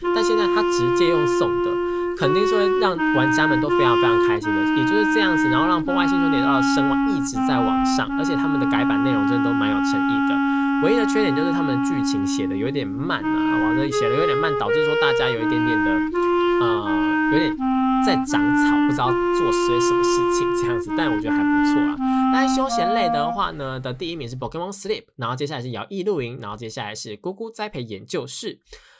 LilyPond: \new Staff \with { instrumentName = "clarinet" } { \time 4/4 \tempo 4 = 82 f'2. fis'4 | dis'4 f'4 dis'2 | cis'2 c'4 cis'4~ | cis'1~ |
cis'2 dis'4 gis'4 | ais'4 dis'4 f'4 dis'4 | c'4 d'4 f'2~ | f'8 dis'8 d'4 c'4 ais4 | }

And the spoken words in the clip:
但现在他直接用送的，肯定是会让玩家们都非常非常开心的。也就是这样子，然后让《崩坏星穹铁道》的声望一直在往上，而且他们的改版内容真的都蛮有诚意的。唯一的缺点就是他们的剧情写的有点慢呐，往这写的有点慢，导致说大家有一点点的呃，有点。在长草，不知道做些什么事情这样子，但我觉得还不错啦。那休闲类的话呢，的第一名是 Pokemon Sleep，然后接下来是摇曳露营，然后接下来是咕咕栽培研究室。